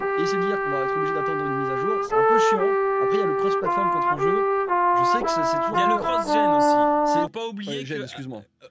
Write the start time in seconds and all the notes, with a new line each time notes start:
0.00 G4
2.10 A4
2.58 G4
3.65 F4
4.17 G4
4.68 F4
5.23 E4
5.73 F4
6.03 E4
6.26 D4